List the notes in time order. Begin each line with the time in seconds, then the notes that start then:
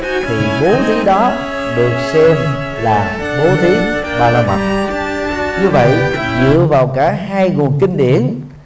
0.00 D#4 F#4 C5 G#5
0.22 C#4 E4 C#5
0.65 C4 D#4 D#5
1.07 C#4 G#4 C#5 E5
2.76 A3 A4
3.19 D4 D5 F#5
4.02 A#3 D4 G5
4.26 A3
4.45 G3 G4 A#5
4.90 D4 A5
5.31 F#4
5.53 C#4
5.70 B3 G4 G5
6.14 C#4 E4 E5